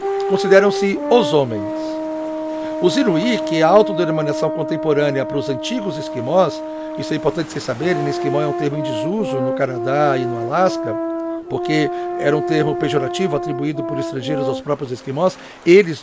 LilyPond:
\new Staff \with { instrumentName = "horn" } { \time 4/4 \tempo 4 = 131 g'2 d'4 dis'4~ | dis'1~ | dis'1~ | dis'1~ |
dis'4 f'2 dis'4 | c'4 f'2 e'4~ | e'4 f'2.~ | f'2 e'4 c'4 | }